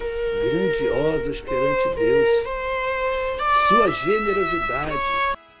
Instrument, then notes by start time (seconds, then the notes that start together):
viola
0.00 A#4
1.47 C5
1.96 A#4
2.45 C5
3.39 D5
3.86 E5
4.90 C#5